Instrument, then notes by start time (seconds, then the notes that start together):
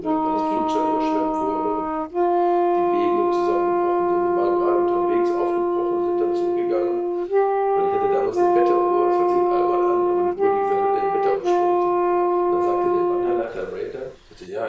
saxophone
0.00 D#4
2.09 F4
7.26 G4
8.30 F4
10.34 G4
11.39 F4